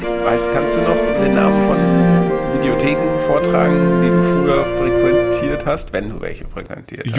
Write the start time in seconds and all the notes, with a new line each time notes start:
0.00 A#3 F4 D5
0.58 A3
1.16 G3 G4
1.72 F3
2.26 D#3 C5
3.38 F3 A3 F4
4.51 A#2 F3 D5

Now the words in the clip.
Weißt, kannst du noch den Namen von Videotheken vortragen, die du früher frequentiert hast, wenn du welche frequentiert hast?